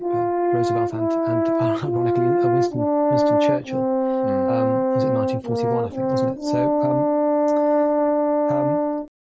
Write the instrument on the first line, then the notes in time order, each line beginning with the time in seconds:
horn
0.00 F4
0.89 E4
1.83 F4
2.71 D4
3.62 C4
5.43 A#3
5.90 C4
6.36 D4